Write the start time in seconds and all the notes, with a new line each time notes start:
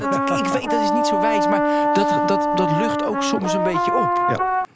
0.00 C#4
0.65 D4
3.11 C#4
3.44 D#4
3.73 F4
4.37 F#4